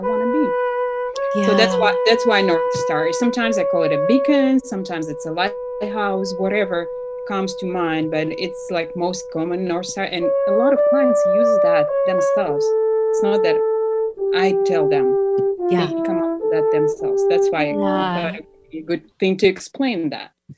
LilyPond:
\new Staff \with { instrumentName = "horn" } { \time 4/4 \tempo 4 = 106 b'2 cis''4 b'4~ | b'2 cis''2 | b'1~ | b'1~ |
b'2 cis''4 d''4~ | d''4 cis''4 a'2~ | a'4 g'2~ g'8 f'8 | e'4 a'4 g'4 d'4 | }